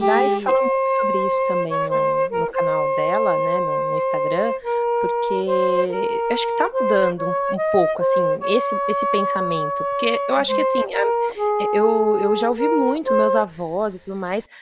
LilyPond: \new Staff \with { instrumentName = "saxophone" } { \time 4/4 \tempo 4 = 143 g'4 c''2. | cis''8 c''4 ais'8 c''2~ | c''2. ais'4~ | ais'4 c''4 ais'2 |
c''4 cis''4 dis''4 c''4 | cis''1~ | cis''4 c''4 ais'4 gis'4~ | gis'2 ais'4 c''4 | }